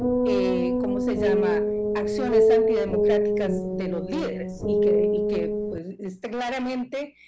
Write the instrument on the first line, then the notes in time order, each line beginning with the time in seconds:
tuba
0.00 B3
1.15 G#3
2.29 A3
2.90 G#3
3.45 F#3
4.62 G#3